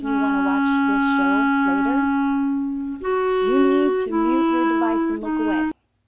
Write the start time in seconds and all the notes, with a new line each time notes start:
0.00 C#4
3.00 F#4
4.08 E4
5.21 D#4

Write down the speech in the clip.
you want to watch this show later, you need to mute your device and look away